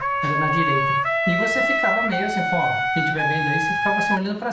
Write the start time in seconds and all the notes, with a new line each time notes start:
0.00 C#5
1.04 E5
2.11 F#5
3.17 G#5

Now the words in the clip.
Era na direita. E você ficava meio assim, ó, quem estiver vendo aí, você ficava assim olhando para